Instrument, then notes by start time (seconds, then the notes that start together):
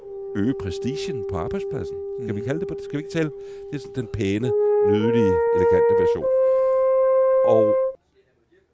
horn
0.00 G4
4.41 G#4
5.00 A#4
6.21 C5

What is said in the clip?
øge prestigen på arbejdspladsen. Skal Mhm. vi kalde det på det? Skal vi ikke tale? Det er sådan den pæne, nydelige, elegante version. Og